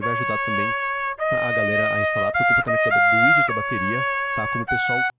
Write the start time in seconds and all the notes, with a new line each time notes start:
0.01 C#5
1.18 D#5
2.33 F5
2.66 D#5
2.90 F5
3.48 C#5
4.67 F#5